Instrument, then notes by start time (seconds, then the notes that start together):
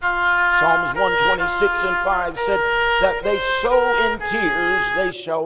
oboe
0.01 F4
0.94 A#4
1.38 F4
2.36 A#4
3.23 C5
3.70 A#4
4.20 G#4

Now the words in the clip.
Psalms 126 and 5 said that they sow in tears, they shall